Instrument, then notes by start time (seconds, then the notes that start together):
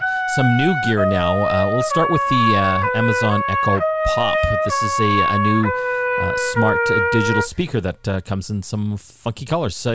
trumpet
0.00 F#5
0.96 D#5
1.90 C#5
2.83 B4
3.29 C#5
3.79 D#5
4.69 C#5
5.63 B4
6.55 A#4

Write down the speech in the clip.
some new gear now. we'll start with the Amazon Echo Pop. This is a, a new smart digital speaker that comes in some funky colors.